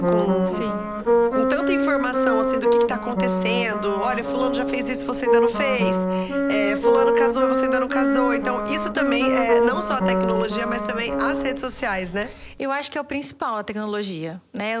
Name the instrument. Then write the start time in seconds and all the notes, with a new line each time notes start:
bassoon
0.00 F3
0.26 F#3
0.50 G#3
1.05 A#3
1.30 C4
1.56 C#4
2.11 C4
2.62 A#3
2.88 G#3
3.14 F#3
3.69 G#3
4.20 C#3
5.24 A#3
5.53 G#3
5.78 F#3
6.28 C#4
6.82 A#3
7.35 C4
7.88 C#4
8.41 G#3
8.94 C#4
9.19 C4
9.47 A#3
9.71 G#3
9.99 F#3
10.48 G#3
11.06 C#3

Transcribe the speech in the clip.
Com. Sim com tanta informação assim do que está acontecendo. Olha, fulano já fez isso, você ainda não fez. É, fulano casou, você ainda não casou. Então, isso também é não só a tecnologia, mas também as redes sociais, né? Eu acho que é o principal a tecnologia, né?